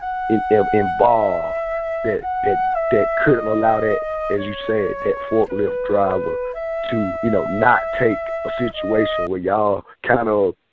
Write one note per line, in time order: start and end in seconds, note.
0.00 1.06 F#5
1.06 2.15 E5
2.21 2.74 F#5
2.74 3.27 E5
3.27 4.36 D#5
4.36 5.45 C#5
5.47 6.54 B4
6.54 8.72 E5
8.73 9.27 D#5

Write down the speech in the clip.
in, in, involved that that that couldn't allow that, as you said, that forklift driver to, you know, not take a situation where y'all kind of